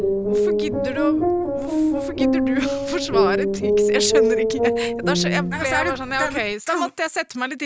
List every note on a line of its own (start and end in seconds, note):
0.00 0.24 G3
0.24 0.72 G#3
0.72 0.96 C#4
0.96 1.20 D#4
1.21 1.44 F4
1.44 1.67 C#4
1.67 1.91 D#4
1.91 2.15 C#4
2.18 2.62 C4
2.62 3.10 C#4
3.12 3.60 G3
3.61 4.09 G#3
4.09 4.57 A3
4.57 5.02 A#3
5.02 5.50 F3